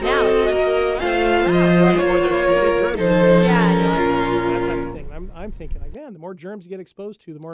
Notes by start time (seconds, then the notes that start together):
0.00 C4 F#4 A4 D#5
0.49 A#3 A#4
0.98 A3 F4 C5 F5
1.46 F3 D#5
1.97 A#3 C#5
2.44 A#4
2.95 F3 D#4 A4 C5
3.46 C#4 A#4
3.96 A#2 F4